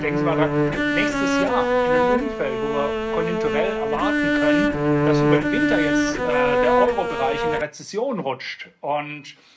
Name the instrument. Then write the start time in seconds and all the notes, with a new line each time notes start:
cello
0.00 D3
0.76 D4
1.12 C#4
1.47 B3
2.19 A3
4.00 D4
4.73 D3
5.41 D4
6.17 B3
6.89 A#3